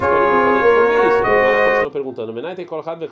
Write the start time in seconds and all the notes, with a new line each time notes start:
0.00 C#4 F4 G#4 C#5
0.30 C4
0.61 A#3 A#4
0.95 F#4
1.23 G#3 C5 D#5